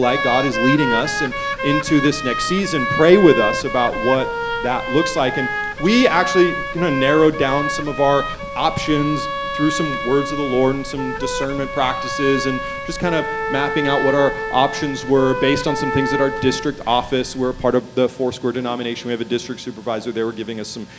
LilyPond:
\new Staff \with { instrumentName = "oboe" } { \time 4/4 \tempo 4 = 115 cis''4 c''8 ais'8 gis'8 cis''8 c''8 cis''8 | dis''4 cis''4 c''4 cis''8 c''8 | ais'4 c''4 gis'4 cis''4~ | cis''4 c''4 cis''4 dis''4 |
cis''1~ | cis''4 a'8 b'8 cis''2~ | cis''4 a'2.~ | a'4 b'4 a'2 | }